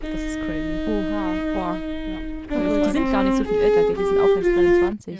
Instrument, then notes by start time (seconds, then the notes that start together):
viola
0.02 D#4
2.49 D4
2.94 C4
3.45 G#4
3.96 G4
4.41 F4